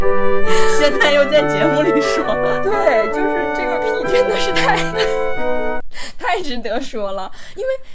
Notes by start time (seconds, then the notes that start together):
0.00 G3 G4 B4 D5
0.43 F#3 A4
0.89 G3 G4 B4
1.11 C#5 E5
1.34 D3 A4 D5 F#5
1.80 A3 C#5 E5
2.01 G4
2.20 B3 F#4 B4 D5
2.68 C#4 E4 A4 E5
3.10 D4 F#5
3.37 C#4
3.59 B3 B4
3.80 A3
4.01 G3 E4 G5
4.26 F#3
4.50 E3
4.91 A3 C5 F#5
5.36 B3 D#4 B4
5.56 A4